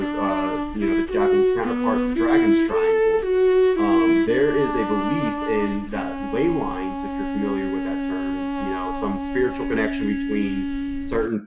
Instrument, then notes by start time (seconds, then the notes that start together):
viola
0.00 D4
0.80 E4
1.08 F#4
1.63 B3
2.16 E4
2.69 A4
3.22 F#4
3.75 E4
4.28 D4
5.92 C#4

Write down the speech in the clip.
of uh, you know the japanese counterpart the dragon's triangle um, there is a belief in that ley lines, if you're familiar with that term, you know, some spiritual connection between certain